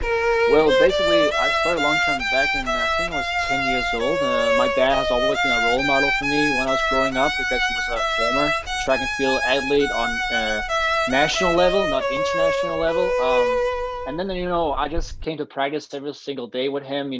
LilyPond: \new Staff \with { instrumentName = "violin" } { \time 4/4 \tempo 4 = 135 ais'4. c''8 d''4 e''4 | f''4 g''4 e''4 f''4~ | f''4 cis''2 dis''4 | f''4 g''4 gis''4 e''4 |
fis''2 e''4. fis''8 | gis''2 fis''2 | e''4 fis''8 e''8 dis''4 cis''4~ | cis''4 b'2. | }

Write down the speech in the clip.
Well, basically, I started long jump back in I think I was 10 years old. Uh, my dad has always been a role model for me when I was growing up because he was a former track and field athlete on uh, national level, not international level. Um, and then you know i just came to practice every single day with him you